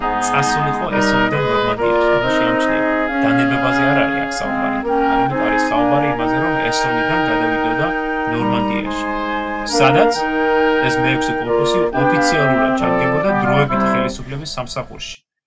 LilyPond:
<<
  \new Staff \with { instrumentName = "flute" } { \time 4/4 \tempo 4 = 136 gis'2 dis''2 | d''4 dis''2 f''4~ | f''2. g''4 | gis''2 g''2~ |
g''2. ais''4 | gis''2 f''4 g''4~ | g''2 d''4 g''8 f''8 | e''4 d''2 c''4 | }
  \new Staff \with { instrumentName = "oboe" } { \time 4/4 dis'2 ais'4 b'4 | ais'2 gis'2~ | gis'2. ais'4 | gis'4 ais'2.~ |
ais'1 | c''2 ais'2~ | ais'2. g'4~ | g'4 a'4 g'8 f'8 e'4 | }
  \new Staff \with { instrumentName = "clarinet" } { \time 4/4 b2 dis'4 gis'4 | f'4 dis'2 cis'4~ | cis'2 c'4 cis'4 | dis'4 ais4 dis'2~ |
dis'1~ | dis'2 d'4 dis'4~ | dis'2 f'4 d'4 | c'2 b4 g4 | }
  \new Staff \with { instrumentName = "bassoon" } { \time 4/4 gis,4 gis4 g4 gis4 | ais4 c'2 cis'4 | cis2 gis4 ais4 | c'4 d'4 dis'2~ |
dis'2. g4 | gis2 ais4 dis4~ | dis2 ais4 b4 | c'4 f4 g4 c4 | }
>>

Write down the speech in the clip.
წასულიყო ესონიდან ნორმანდიაში, ანუ შეამჩნიეთ დანებებაზე არ არის აქ საუბარი, არამედ არის საუბარი იმაზე, რომ ესონიდან გადავიდოდა ნორმანდიაში. სადაც ეს მეექვსე корпуსი ოფიციალურად ჩადგებოდა დროებითი ხელისუფლების სამსახურში.